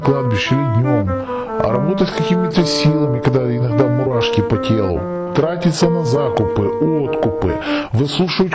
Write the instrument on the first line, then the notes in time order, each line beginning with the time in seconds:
bassoon
0.00 B3
0.44 E4
0.83 D4
1.06 C4
1.25 B3
1.46 A3
1.67 G3
2.11 A3
2.53 D3
3.67 D4
4.10 A#3
4.51 C4
4.93 F3
5.78 A#3
7.03 D#3
7.46 D#4
7.64 D4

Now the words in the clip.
кладбище или днем, а работать с какими-то силами, когда иногда мурашки по телу, тратиться на закупы, откупы, выслушивать